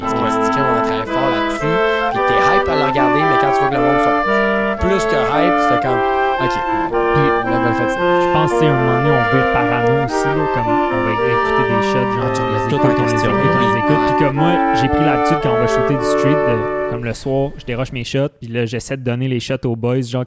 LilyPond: <<
  \new Staff \with { instrumentName = "flute" } { \time 4/4 \tempo 4 = 113 a'2 e''4.~ e''16 f''16 | g''4 a''4 g''4 f''4 | e''2 f''4 g''4 | a''4 g''2 a''4 |
f''2. g''8 a''8~ | a''8 ais''2~ ais''8 a''4~ | a''4 ais''4 a''4 g''4 | fis''4 e''4 d''2 | }
  \new Staff \with { instrumentName = "oboe" } { \time 4/4 e'2 b'4 c''4 | d''4 e''8 d''4 cis''8 d''4~ | d''4 cis''4 d''4 c''4~ | c''4 d''4 c''2 |
d''2. ais'8 c''8 | d''2. dis''4 | d''2. a'4~ | a'8 d''8 cis''4 a'2 | }
  \new Staff \with { instrumentName = "clarinet" } { \time 4/4 c'2 e'4 a'4 | g'4. fis'8 g'4 a'4 | ais'4 a'2 g'4 | f'8 e'8 f'4 e'4 f'4~ |
f'4 ais'2 g'4 | f'4 g'2. | fis'4 g'4 fis'4 e'4 | a'4. g'8 fis'2 | }
  \new Staff \with { instrumentName = "bassoon" } { \time 4/4 a,4 a4 gis4 a4 | b4 c'8 d'8 e'4 d'4 | g4 a4 d'4 e'4 | f'4 ais4 c'4 f4 |
ais8 a8 ais8 c'8 d'8 ais8 dis'4 | d'8 c'8 ais8 a8 g4 c'4 | d'4 g4 d'4 cis'4 | d'4 a4 d2 | }
>>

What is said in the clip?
parce que Ouais. tu dis qu'on a travaillé fort là-dessus, puis t'es hype à le regarder, mais quand tu vois que le monde sont plus que hype, fais comme ok, on, Puis- on a bien fait ça. Je pense que un moment donné, on vire parano aussi, là, comme on va écouter des shots, genre Ah, tu on les écoute, on les écoute, on les écoute. Puis comme moi, j'ai pris l'habitude quand on va shooter du street, de, comme le soir, je déroche mes shots, puis là, j'essaie de donner les shots aux boys, genre